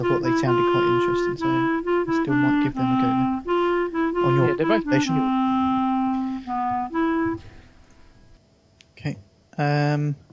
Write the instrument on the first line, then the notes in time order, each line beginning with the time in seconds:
clarinet
0.00 F4
0.21 E4
0.44 F4
1.37 E4
1.83 F4
2.05 E4
2.25 D4
2.72 C4
3.44 F4
3.90 E4
4.12 F4
4.59 E4
4.83 D4
5.04 C4
6.43 B3
6.90 E4